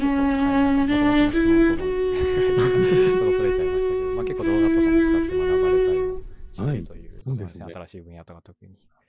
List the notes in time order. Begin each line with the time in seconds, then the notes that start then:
0.00 C#4
0.88 D4
1.32 E4
1.79 F#4
4.42 E4
5.28 F#4